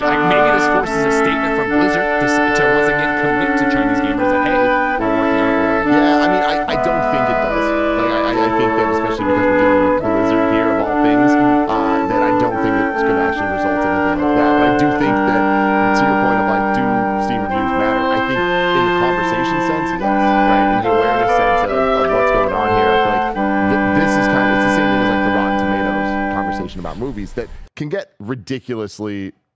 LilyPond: <<
  \new Staff \with { instrumentName = "flute" } { \time 4/4 \tempo 4 = 72 fis''4 e''4 fis''2~ | fis''4 g''4 e''4 fis''4 | e''4 d''4 cis''4 b'4 | e''4 fis''4 a''4 g''4~ |
g''4 fis''4 g''2~ | g''2 a''2 | g''4 f''4 e''4 fis''4 | g''1 | }
  \new Staff \with { instrumentName = "oboe" } { \time 4/4 d'4 a'2.~ | a'4 b'4 a'2 | b'2 a'4 gis'4 | a'1~ |
a'8 ais'8 c''4 ais'2~ | ais'4 c''2. | b'4 c''8 d''8 e''8 d''8 c''4 | b'1 | }
  \new Staff \with { instrumentName = "clarinet" } { \time 4/4 b4 cis'4 d'2~ | d'2 e'4 d'4 | b4 e'2 d'4 | e'4 d'4 e'8 d'8 e'8 cis'8 |
d'1~ | d'4 e'4 f'4 e'4 | d'4 a'4 g'4 a'4 | d'1 | }
  \new Staff \with { instrumentName = "bassoon" } { \time 4/4 d4 a4 d'4 d4 | cis'4 b4 cis'4 d'4 | gis2 a4 b4 | cis'4 d'4 cis'8 b8 cis'8 a8 |
d'4 d4 g2~ | g4 c'4 f2 | g4 a8 b8 c'8 b8 a4 | g1 | }
>>